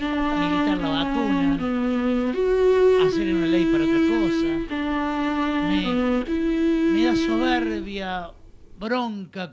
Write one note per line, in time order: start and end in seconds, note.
0.00 0.78 D4
0.80 1.58 C#4
1.58 2.33 B3
2.33 3.11 F#4
3.11 4.67 E4
4.69 5.84 D4
5.84 6.23 B3
6.28 7.83 E4